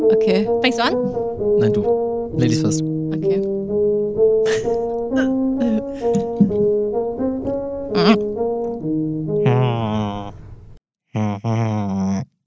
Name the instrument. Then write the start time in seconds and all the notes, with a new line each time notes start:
tuba
0.00 A3
0.45 A#3
0.89 B3
1.13 A#3
1.38 G#3
1.83 A#3
2.33 D#3
3.22 G3
3.67 G#3
4.15 A3
4.63 A#3
5.10 C4
5.56 C#4
6.01 A#3
6.48 G#3
6.93 A#3
7.18 C4
7.44 C#4
7.89 G#3
8.35 A#3
8.80 D#3
9.26 G#3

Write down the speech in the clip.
Okay. Fängst du an? Nein, du. Ladies first. Okay.